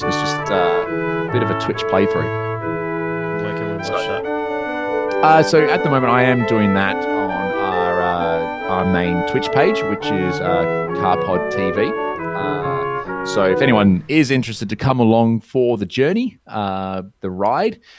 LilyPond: <<
  \new Staff \with { instrumentName = "trumpet" } { \time 4/4 \tempo 4 = 138 d''4 cis''4 b'4 a'4 | cis''2 b'2~ | b'8. g''4 fis''2 g''16~ | g''8. fis''4 e''2 fis''16~ |
fis''8. g''4 a''4 g''4~ g''16~ | g''8. fis''4 e''4~ e''16 fis''4 | e''4 cis''4 d''4 cis''4 | b'4 cis''4 ais'4 b'4 | }
  \new Staff \with { instrumentName = "horn" } { \time 4/4 a'2 gis'4 e'4 | a'2 gis'2~ | gis'8. a'2 b'4~ b'16~ | b'8. a'4 g'4 c''8 b'8 a'16~ |
a'8. b'4 c''4 b'4 a'16~ | a'1~ | a'8 gis'4. fis'4 e'8 fis'8 | gis'2 fis'2 | }
  \new Staff \with { instrumentName = "trombone" } { \time 4/4 fis'4 e'2 cis'4 | e'1~ | e'4.~ e'16 d'2~ d'16~ | d'8. c'8 d'8 e'4 a'4 d'16~ |
d'4~ d'16 g'4 fis'8 d'4 e'16~ | e'8. d'4~ d'16 cis'4 d'8 cis'8 | b4 cis'8 b8 a8 b8 cis'8 d'8 | e'4 f'4 cis'4 b4 | }
  \new Staff \with { instrumentName = "tuba" } { \time 4/4 d4 a4 e4 a,4 | a4 a,4 e2~ | e8. cis'4 d'8 cis'8 b8 a8 g16~ | g8. a8 b8 c'8 b8 a8 b8 c'16~ |
c'16 d'8 b8 e'8 a4 b4 cis'16~ | cis'8. d'4 a4~ a16 d4 | e4 f4 fis8 gis8 a4 | e8 d8 cis4 fis4 dis4 | }
>>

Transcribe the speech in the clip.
It was just uh, a bit of a Twitch playthrough. And Where can we watch So- that? Uh, so at the moment, I am doing that on our uh, our main Twitch page, which is uh, CarPod TV. Uh, so if anyone is interested to come along for the journey, uh, the ride,